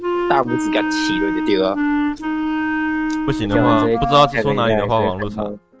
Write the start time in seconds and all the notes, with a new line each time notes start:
0.00 F4
0.44 D#4
1.71 D4
2.19 D#4
3.46 D4
3.89 A#3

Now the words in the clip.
大拇指给它起了就对啊。不行的话，不知道是说哪里的话，网络上。